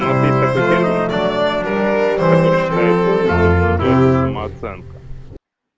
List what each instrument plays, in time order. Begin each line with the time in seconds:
0.00 double bass C3, saxophone G3, trumpet E4, violin C5
0.55 double bass F3, saxophone A3, trumpet F4
0.82 trumpet D#4
1.09 double bass F#3, trumpet D4, violin D5
1.64 double bass G3, saxophone G3, violin A#4
2.17 double bass E3, trumpet C4, violin C5
2.70 saxophone F3, double bass F3, violin A4
3.00 saxophone G3
3.26 double bass F2, saxophone A3, trumpet F4
3.56 saxophone A#3
3.78 double bass C3, saxophone C4, trumpet E4, violin G4